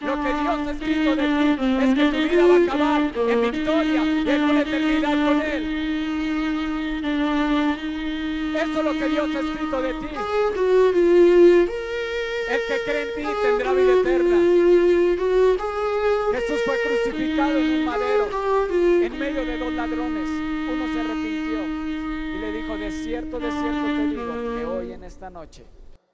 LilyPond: \new Staff \with { instrumentName = "viola" } { \time 4/4 \tempo 4 = 77 d'4 dis'8 d'8 c'8 d'16 dis'16 f'8 d'8 | ais8 dis'4 d'8 dis'8 d'8 dis'4~ | dis'4 d'4 dis'2~ | dis'4 gis'8 fis'8 f'4 ais'4~ |
ais'4 gis'8 fis'8 f'4. fis'8 | gis'4 ais'4 dis'4 gis'8 g'8 | f'8 dis'2.~ dis'8~ | dis'2 d'4 ais4 | }